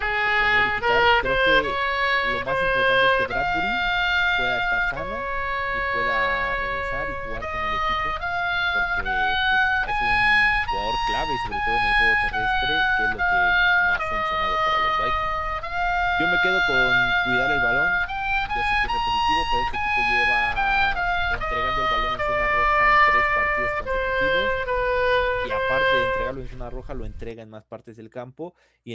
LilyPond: \new Staff \with { instrumentName = "oboe" } { \time 4/4 \tempo 4 = 73 gis'4 ais'8 c''8 cis''4 c''4 | f''2 cis''2~ | cis''4 dis''4 f''4 fis''4 | gis''4 ais''4 gis''4 fis''4 |
f''4 dis''2 f''4~ | f''2 g''8 gis''8 ais''4 | gis''4 g''8 f''8 dis''4 d''4~ | d''4 c''4 b'4 c''4 | }